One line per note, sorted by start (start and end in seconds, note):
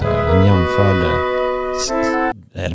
0.00 0.26 G#3
0.00 0.47 G#4
0.00 1.86 B4
0.00 0.49 E5
0.26 0.46 A#3
0.46 1.85 B3
0.46 1.88 F#4
0.46 1.86 D#5
1.86 2.32 C4
1.86 2.32 E4
1.86 2.32 A4
1.86 2.10 E5
2.10 2.32 F#5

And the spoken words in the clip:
här, han jämförde El